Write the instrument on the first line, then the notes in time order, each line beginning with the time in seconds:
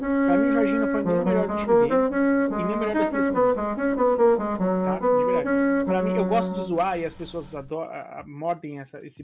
bassoon
0.00 C#4
1.04 F3
1.24 F#3
1.47 G#3
1.66 A#3
1.89 C4
2.10 C#4
2.49 G#3
2.93 D#4
3.12 C#4
3.33 B3
3.55 G#3
3.76 C#4
3.96 B3
4.17 A#3
4.37 G#3
4.58 F#3
5.00 B3
5.44 C#4
5.86 F#3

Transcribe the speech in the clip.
Para mim o Jorginho não foi nem o melhor do time dele e nem o melhor da seleção dele. Tá? De verdade. Pra mim, eu gosto de zoar e as pessoas adoram, a- a- mordem essa, esse